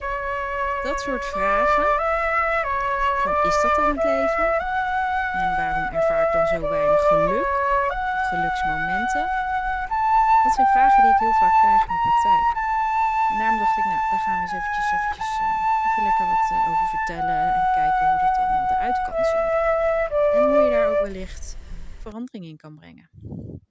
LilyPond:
\new Staff \with { instrumentName = "flute" } { \time 4/4 \tempo 4 = 91 cis''2 d''4 e''4 | cis''4 d''4 e''4 fis''4~ | fis''4 e''4 d''4 cis''4 | fis''2. a''4 |
g''4 a''4 ais''4 a''4~ | a''2 gis''4 a''4~ | a''2 fis''2~ | fis''4 e''4. d''4. | }